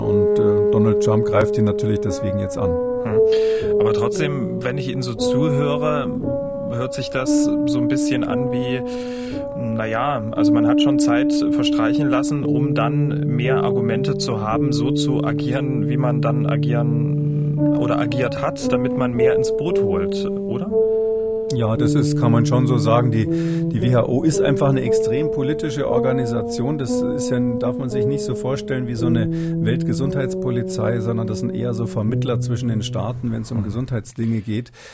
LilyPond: \new Staff \with { instrumentName = "tuba" } { \time 4/4 \tempo 4 = 58 gis2 cis'8 b8 a8 gis8 | fis4 b4 cis'4 d'4 | b4 cis'4 d'2 | d4 g4 d2~ |
d4 d'8 cis'8 b8 a8 g4 | a4 d4. e8 fis8 g8 | a4 ais4 b4 gis4 | e4 fis2 b,4 | }